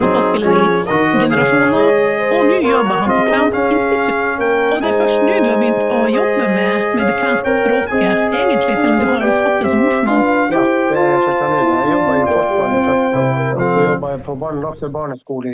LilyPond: <<
  \new Staff \with { instrumentName = "trumpet" } { \time 4/4 \tempo 4 = 137 gis'4 cis''4 dis''4 f''4 | dis''2 cis''4 dis''4 | f''2 g''4 gis''4~ | gis''2 dis''2 |
f''4 g''4 gis''4 f''4~ | f''4 g''4 e''4 f''4 | g''4 a''2. | g''2. f''4 | }
  \new Staff \with { instrumentName = "horn" } { \time 4/4 dis'4 gis'4 ais'8 c''8 cis''4~ | cis''4 c''4 ais'4 gis'4~ | gis'2 ais'4 c''4~ | c''1 |
cis''2 dis''4 cis''4 | d''8 c''8 d''4 c''4 b'4 | c''2. d''4~ | d''4 c''4. ais'8 a'4 | }
  \new Staff \with { instrumentName = "trombone" } { \time 4/4 c'4 cis'4 fis'4 gis'4~ | gis'2 f'8 fis'8 f'8 dis'8 | cis'2. dis'4~ | dis'2 gis'2~ |
gis'4 ais'4 gis'2~ | gis'4 g'2 f'4 | g'4 f'2.~ | f'2 e'4 c'4 | }
  \new Staff \with { instrumentName = "tuba" } { \time 4/4 fis4 f4 dis4 cis4 | gis2 ais4 c'4 | cis'2 ais4 gis4~ | gis1 |
cis'4 c'8 ais8 c'4 cis'4 | d'8 c'8 b4 c'4 d'4 | e'4 f'4. e'8 d'8 c'8 | ais8 g8 c'4 c4 f4 | }
>>